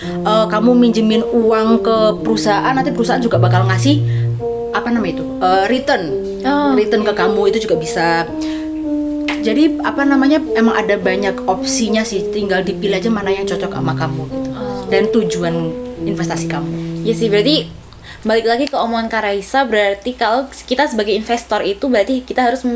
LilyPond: \new Staff \with { instrumentName = "tuba" } { \time 4/4 \tempo 4 = 109 f2 ais8 a8 g8 f8 | dis4 f4 ais,2 | ais4 c'4 cis'4 g4 | gis4 a4 ais4 dis'4 |
d'2 dis'4 a4 | b4 c'8 ais8 gis8 g8 f4 | g4 c4 c'8 b8 a4 | b4 e2. | }